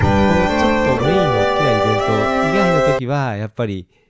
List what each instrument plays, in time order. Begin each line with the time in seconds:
0.00 double bass G3, saxophone D4, violin B4 G5
0.48 double bass A3, violin C5
0.98 double bass B3, saxophone G4, violin D5
1.98 double bass C4, violin E5
2.52 violin C5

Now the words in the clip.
このちょっとメインの大きなイベント以外の時は、やっぱり、